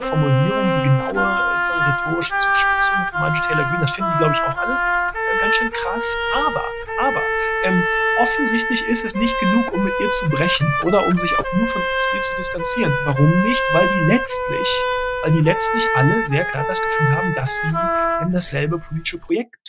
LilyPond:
\new Staff \with { instrumentName = "oboe" } { \time 4/4 \tempo 4 = 105 c'2 f'2 | g'4. f'4. e'4 | f'4 a'4 ais'2 | a'1 |
c''4 b'4 c''8 d''8 e''8 d''8 | c''2 b'4 c''4~ | c''4 b'2 a'4~ | a'8 gis'8 a'4. gis'8 e'4 | }